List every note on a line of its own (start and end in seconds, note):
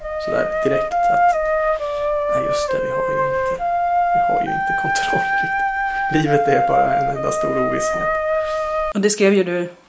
0.00 0.90 D#5
0.90 1.32 F5
1.32 1.77 D#5
1.79 2.67 D5
2.67 3.57 C5
3.58 4.45 F5
4.45 6.24 G5
6.24 7.14 F5
7.14 8.92 D#5